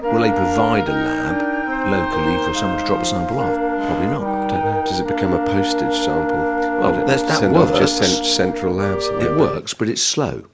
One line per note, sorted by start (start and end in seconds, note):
0.00 0.83 A#3
0.00 0.87 D4
0.00 1.69 A#4
0.00 0.84 F5
0.84 1.27 D#4
0.84 3.35 D#4
0.84 2.51 G5
1.27 1.65 D4
1.65 2.07 C4
1.65 3.34 C5
2.10 2.52 A#3
2.53 2.91 G#3
2.53 4.20 F5
2.91 3.33 F3
3.34 3.77 A#3
3.34 4.19 D4
3.34 9.58 A#4
3.77 4.17 G#3
4.17 4.58 G3
4.17 5.01 D#4
4.17 5.03 G5
4.58 4.98 D#3
4.98 9.56 A#3
4.98 8.76 D4
4.98 8.74 F5
8.74 9.58 G4
8.74 9.58 D5